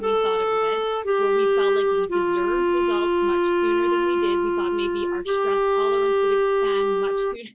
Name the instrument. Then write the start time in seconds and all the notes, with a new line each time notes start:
clarinet
0.00 A4
1.04 G4
2.09 F4
5.24 G4